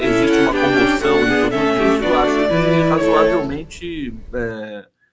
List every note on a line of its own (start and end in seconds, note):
0.00 0.53 C#4
0.00 0.51 E4
0.00 0.51 A4
0.00 0.25 E5
0.29 0.54 F#5
0.51 0.73 B3
0.51 1.00 D4
0.51 1.01 G4
0.51 1.00 G5
0.73 0.97 C#4
1.00 1.25 A3
1.00 1.53 D4
1.00 1.28 F#4
1.00 1.49 F#5
1.28 1.51 B3
1.28 1.51 G#4
1.51 2.03 A3
1.51 2.00 C#4
1.51 1.75 A4
1.51 2.00 E5
1.77 1.99 G4
1.99 2.25 B3
1.99 2.49 D4
1.99 2.49 F#4
1.99 2.96 D5
2.25 2.49 A3
2.49 2.99 E3
2.49 3.48 E4
2.49 2.99 B4
2.96 3.49 A3
2.96 3.51 A4
2.96 3.46 C#5